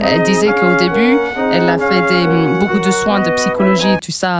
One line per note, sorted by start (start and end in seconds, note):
0.00 0.45 C4
0.00 0.44 D#4
0.00 0.90 G#4
0.00 0.46 D#5
0.46 1.35 C#4
0.46 0.90 C#4
0.46 0.86 F5
0.86 1.35 A#3
0.86 1.34 A#4
0.86 1.75 F#5
1.34 1.79 C4
1.34 1.77 D#4
1.34 2.22 G#4
1.77 2.66 C#4
1.77 2.23 C#4
1.77 2.21 F5
2.21 2.67 A#3
2.21 2.67 F#4
2.21 3.10 F#5
2.67 3.08 F#3
2.67 3.56 F#4
2.67 3.11 A#4
3.08 3.52 B3
3.08 3.99 B4
3.08 3.57 D#5
3.58 3.76 C#4
3.58 3.80 E4
3.58 3.79 E5
3.76 3.99 B3
3.76 3.99 D#4
3.76 3.99 G#5